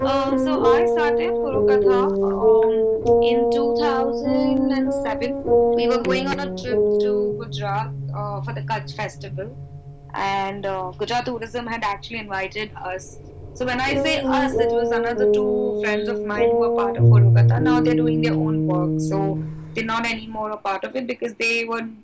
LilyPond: \new Staff \with { instrumentName = "tuba" } { \time 4/4 \tempo 4 = 99 cis'8 c'8 ais4. gis8 g4 | a4 ais2 c'4 | cis'4 ais4 fis4 gis4 | cis1~ |
cis1~ | cis2. cis'8 c'8 | ais4 gis2 ais4 | ais,4 dis2. | }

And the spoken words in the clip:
Uh, so I started Photokatha um, in 2007. We were going on a trip to Gujarat uh, for the Kutch festival, and uh, Gujarat Tourism had actually invited us. So when I say us, it was another two friends of mine who were part of Photokatha. Now they're doing their own work, so they're not anymore a part of it because they were